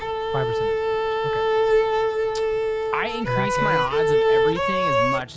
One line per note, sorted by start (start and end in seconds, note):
0.00 3.25 A4
3.25 3.90 B4
3.90 4.55 A4
4.55 5.20 C#5